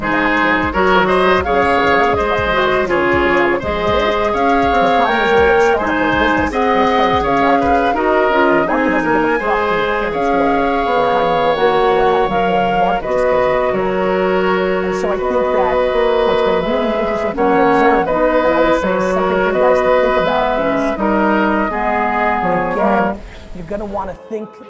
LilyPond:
<<
  \new Staff \with { instrumentName = "flute" } { \time 4/4 \tempo 4 = 83 c''4 cis''8 dis''8 f''4 dis''4 | cis''4 dis''4 f''4 g''4 | gis''4 fis''4 f''4 dis''4 | gis''2 f''2 |
fis''4 f''4 dis''4 cis''4~ | cis''4 dis''2 e''4 | fis''4 dis''4 cis''4 dis''4 | e''4 dis''2 cis''4 | }
  \new Staff \with { instrumentName = "oboe" } { \time 4/4 gis'4 ais'8 c''8 cis''4 c''4 | gis'4 c''4 cis''2 | c''4 dis''4 cis''8 b'8 ais'4 | gis'8 ais'8 c''4 cis''2~ |
cis''2 b'4 ais'4~ | ais'4 b'2. | cis''4 b'4. ais'8 b'4~ | b'4 ais'4 gis'4. ais'8 | }
  \new Staff \with { instrumentName = "clarinet" } { \time 4/4 dis'4 fis'4 gis'4. fis'8 | f'4 gis'2 ais'4 | dis'4 gis'2 fis'8 f'8 | dis'4 gis'2. |
fis'4 ais'4 fis'2~ | fis'2. gis'4 | cis'4 dis'8 e'8 fis'2 | b8 cis'8 dis'4 b4. ais8 | }
  \new Staff \with { instrumentName = "bassoon" } { \time 4/4 gis4 fis4 cis4 gis4 | cis4 gis4 cis'8 c'8 ais4 | gis4 c'4 cis'4 dis'8 cis'8 | c'8 ais8 gis4 cis'4 b4 |
ais4 fis4 b4 fis4~ | fis4 b4 ais4 gis4 | ais4 b4 fis4 b4 | gis4 g4 gis4 f8 g8 | }
>>